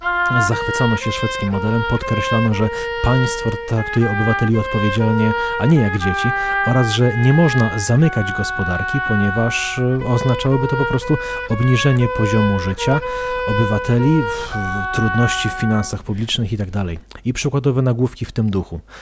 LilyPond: \new Staff \with { instrumentName = "oboe" } { \time 4/4 \tempo 4 = 120 f'4 ais'4 c''4 ais'4 | c''4 ais'2~ ais'8 gis'8 | g'4 c''4 ais'4. gis'8 | g'2 gis'2 |
fis'1 | b'4 ais'4 b'4 cis''4 | b'4. ais'8 b'2 | ais'4 fis'2. | }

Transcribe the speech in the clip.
Zachwycano się szwedzkim modelem, podkreślano, że państwo traktuje obywateli odpowiedzialnie, a nie jak dzieci, oraz że nie można zamykać gospodarki, ponieważ e, oznaczałoby to po prostu obniżenie poziomu życia obywateli, trudności w finansach publicznych itd. Tak I przykładowe nagłówki w tym duchu.